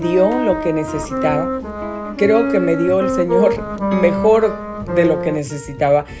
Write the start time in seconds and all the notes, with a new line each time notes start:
0.00 D#4
1.09 C4
1.61 G#3
2.15 C#4
2.98 C4
3.28 A#3
3.55 G#3
3.78 G3
4.30 G#3
4.86 F3